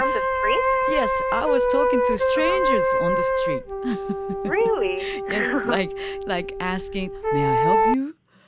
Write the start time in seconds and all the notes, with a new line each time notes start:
0.00 C5
1.45 B4
2.19 C5
3.62 G4
7.23 A4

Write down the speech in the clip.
From the street? Yes, I was talking to strangers on the street. Really? yes, like like asking, "May I help you?